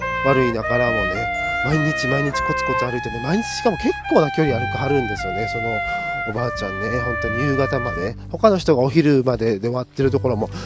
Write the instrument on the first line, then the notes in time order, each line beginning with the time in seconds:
trumpet
0.00 C5
0.61 D#5
1.15 F5
1.72 D#5
2.32 C5
2.87 G#5
4.03 G5
5.17 F5
6.36 D5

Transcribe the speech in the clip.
悪いながらもね、毎日毎日コツコツ歩いてね、毎日しかも結構な距離歩くはるんですよね、そのおばあちゃんね、本当に夕方まで、他の人がお昼までで終わってるところも